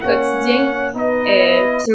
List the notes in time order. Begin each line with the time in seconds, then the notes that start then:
0.00 A#3 C#4 C#5 F#5
0.93 B3 D#4 B4 D#5
1.38 E4